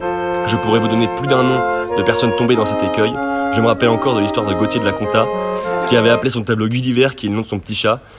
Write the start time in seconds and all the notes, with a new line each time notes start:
0.00 F3 F4 A4 C5
1.25 A3 C5 F5
1.86 A#3 A#4 C#5
2.48 C4 D#4 G#4 D#5
3.12 C#4 F5
3.76 D#4 G4 D#5
4.35 C4 G#4
4.69 A#4
4.99 G#3 G#4 C5
5.31 F#3
5.61 F3 A4 F5
5.94 D#5